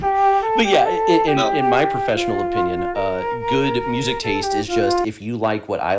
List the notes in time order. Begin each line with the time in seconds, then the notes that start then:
0.01 G4
0.42 A4
0.63 G4
0.85 A4
1.26 G4
2.12 F4
2.94 A#4
4.22 A4
4.42 G4
4.67 F4